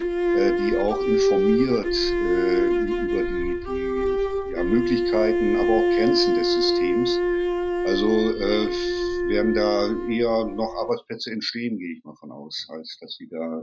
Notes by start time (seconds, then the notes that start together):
0.00 F4
0.89 G4
1.83 F4
3.64 G4
4.55 F4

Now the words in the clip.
äh, die auch informiert äh, über die, die ja, Möglichkeiten, aber auch Grenzen des Systems. Also äh, werden da eher noch Arbeitsplätze entstehen, gehe ich mal von aus, als dass sie da